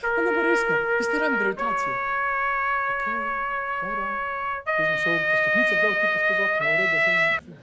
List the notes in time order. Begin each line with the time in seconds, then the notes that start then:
0.02 A#4
1.56 C#5
4.65 D#5
6.60 E5